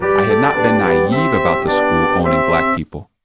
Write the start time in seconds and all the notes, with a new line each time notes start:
0.00 G3 G4 B4 D5
0.27 A3 A4
0.54 B3 D4 G4
0.83 G3 B3
1.08 C4 E5
1.14 C4
1.65 B3 D4 D5
2.23 C4 E5